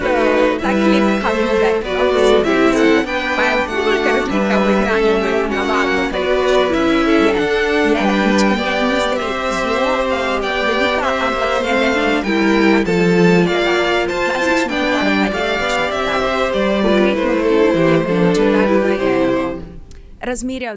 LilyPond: <<
  \new Staff \with { instrumentName = "violin" } { \time 4/4 \tempo 4 = 98 b'4 e''2 d''4 | e''8 fis''8 g''4 fis''4 e''4~ | e''4 fis''4 d''4 e''4 | fis''4 g''2 e''4~ |
e''8 f''8 g''4 e''4 f''4 | g''4 a''4 f''4 a''4 | g''4 f''4 e''4 d''4 | c''2 b'4 c''4 | }
  \new Staff \with { instrumentName = "violin" } { \time 4/4 fis'4 b'4 c''4 b'8 a'8 | g'8 a'8 b'4 fis'4 b'4 | a'8 g'8 fis'4 b'4. a'8~ | a'4 b'4 d''4 c''4~ |
c''4 d''4 c''2 | ais'4 a'4 d''4 c''4 | d''2~ d''8 c''4 b'8~ | b'8 a'8 g'8 a'4 g'4. | }
  \new Staff \with { instrumentName = "viola" } { \time 4/4 dis'4 e'4 a'4 fis'4 | e'4 d'2. | cis'2 fis'4 e'4 | d'2 g'2~ |
g'2. c'8 d'8 | e'4 f'2~ f'8 e'8 | d'4 g'2~ g'8 f'8 | e'4. d'4 e'16 f'16 e'4 | }
  \new Staff \with { instrumentName = "cello" } { \time 4/4 a4 g4 a4 b4 | c'4 b4 a4 g4 | a4 ais4 b4 cis'4 | d'4 g4 b4 c'4~ |
c'4 b4 c'8 ais8 a4 | g4 f4 ais4 f'4 | b8 g8 a8 b8 c'4 g4 | a4 e8 f8 g4 c4 | }
>>